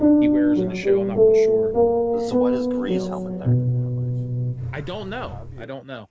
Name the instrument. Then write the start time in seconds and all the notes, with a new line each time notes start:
tuba
0.00 D4
0.55 F#3
0.84 G3
1.15 A3
1.74 A#3
2.31 B3
2.87 F#3
3.45 B2